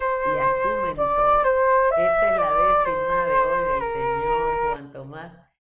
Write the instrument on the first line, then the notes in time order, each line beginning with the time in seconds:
flute
0.00 C5
0.97 D5
1.44 C5
1.91 E5
2.37 D5
2.85 C5
3.79 A#4